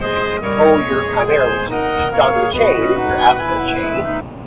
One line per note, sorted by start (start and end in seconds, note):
0.00 0.41 G#3
0.00 0.41 G#4
0.00 0.40 C5
0.00 1.25 D#5
0.41 0.83 G3
0.41 0.83 A#4
0.41 1.27 C#5
0.83 1.67 G#3
0.83 1.69 G#4
1.25 1.69 C5
1.25 1.67 G#5
1.67 2.09 D#4
1.67 2.32 A#4
1.67 2.12 D#5
1.67 2.11 F#5
2.11 2.51 A#3
2.11 2.54 C#5
2.11 2.53 F5
2.32 2.53 G#4
2.51 2.72 B3
2.51 3.39 F#4
2.51 4.21 B4
2.51 2.96 D#5
2.78 2.96 C#4
2.96 3.38 D#4
2.96 3.37 F#5
3.37 3.80 E4
3.37 4.01 E4
3.37 3.57 G#5
3.57 3.78 F#5
3.80 4.21 G#3
3.80 4.21 E5
4.01 4.21 D#4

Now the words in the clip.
can control your chimera, which is hooked onto a chain, your astral chain,